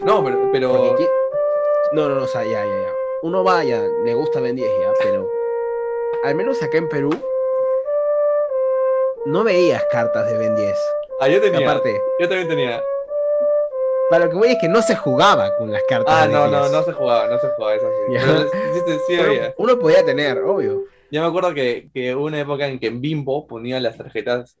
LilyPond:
\new Staff \with { instrumentName = "horn" } { \time 4/4 \tempo 4 = 92 g'4 c''4 d''4 c''4~ | c''4 ais'2 c''4 | ais'2. c''4 | d''4 c''4 ais'8 c''8 d''4~ |
d''4 c''2 b'8 cis''8 | d''4 c''4 e''4 d''4 | c''2 d''4 c''4~ | c''2 b'4 g'4 | }